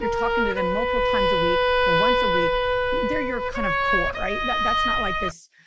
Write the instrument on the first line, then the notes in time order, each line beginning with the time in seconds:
oboe
0.00 A#4
0.55 B4
3.53 C#5
4.13 D#5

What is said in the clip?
You're talking to them multiple times a week or once a week. They're your kind of core, right? That, that's not like this